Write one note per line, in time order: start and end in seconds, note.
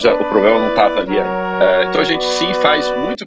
0.00 1.05 B3
0.00 0.52 D4
0.00 1.06 B4
0.00 1.05 D5
0.52 1.04 E4
1.05 2.11 F#3
1.05 3.15 F#4
1.05 2.11 A#4
1.05 2.11 C#5
2.11 3.15 B3
2.11 3.15 B4
2.11 3.15 D5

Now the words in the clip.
já, o problema não estava ali ainda. É, então a gente sim faz muita